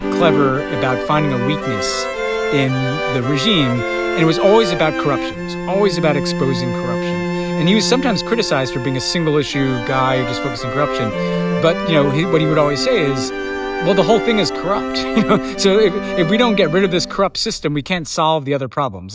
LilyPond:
<<
  \new Staff \with { instrumentName = "violin" } { \time 4/4 \tempo 4 = 112 g'4 d''2 e''4 | f''4 g''4 e''4 f''4 | g''2 a''2~ | a''1~ |
a''4.~ a''16 g''4 f''4 e''16~ | e''8. d''2 e''4~ e''16~ | e''8. g''4. f''8. e''4~ | e''4 d''2. | }
  \new Staff \with { instrumentName = "violin" } { \time 4/4 d'4 g'4 b'4 c''4~ | c''4 d''4 c''2 | d''4 c''2.~ | c''1~ |
c''4.~ c''16 d''2 c''16~ | c''4.~ c''16 b'4 c''4 g'16~ | g'1~ | g'1 | }
  \new Staff \with { instrumentName = "viola" } { \time 4/4 b4 d'4 g'2 | a'4 g'2 f'4~ | f'4 e'4 f'2~ | f'1~ |
f'4.~ f'16 d'2 g'16~ | g'8. a'4 g'2 c'16~ | c'8. d'2~ d'8. c'8~ | c'4 b2. | }
  \new Staff \with { instrumentName = "cello" } { \time 4/4 g4 b4 g4 c'8 b8 | a4 b4 c'8 ais8 a4 | ais4 c'4 f2~ | f2.~ f8. f'16~ |
f'4.~ f'16 b2 c'16~ | c'8. f4 g4 c4 c'16~ | c'8. b2~ b16 c'4~ | c'4 g2. | }
>>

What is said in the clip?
clever about finding a weakness in the regime and it was always about corruption. It was always about exposing corruption. And he was sometimes criticized for being a single issue guy who just focused on corruption. But you know he, what he would always say is well, the whole thing is corrupt. You know, so if if we don't get rid of this corrupt system, we can't solve the other problems.